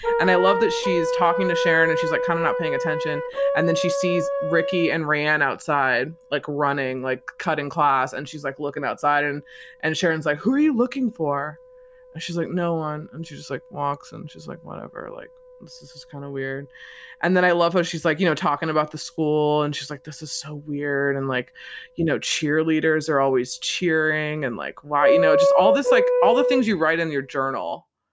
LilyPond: \new Staff \with { instrumentName = "horn" } { \time 4/4 \tempo 4 = 72 ais'4 b'2. | cis''2 b'2~ | b'1~ | b'1~ |
b'1~ | b'1~ | b'1~ | b'2 cis''4 b'4 | }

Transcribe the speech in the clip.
And I love that she's talking to Sharon and she's like kind of not paying attention and then she sees Rickie and Rayanne outside like running, like cutting class and she's like looking outside and and Sharon's like, "Who are you looking for?" And she's like, "No one." And she just like walks and she's like, "Whatever." Like this, is kind of weird. And then I love how she's like, you know, talking about the school and she's like, this is so weird. And like, you know, cheerleaders are always cheering and like, why, you know, just all this, like, all the things you write in your journal.